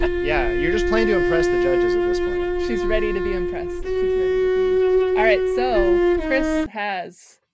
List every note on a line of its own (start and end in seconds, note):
0.00 3.80 F4
3.84 5.72 F#4
5.72 6.18 F4
6.18 6.66 D#4